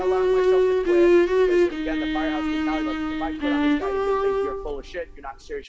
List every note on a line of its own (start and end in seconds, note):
0.00 0.84 F#4
0.85 1.27 F4
1.27 1.48 F#4
1.48 1.69 F4
1.71 3.38 D#4
3.40 3.80 D4
3.80 4.64 G4